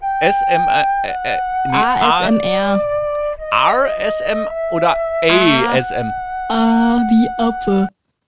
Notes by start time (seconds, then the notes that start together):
0.00 G5
1.06 F#5
2.23 D5
3.37 D#5
4.48 E5
5.62 F#5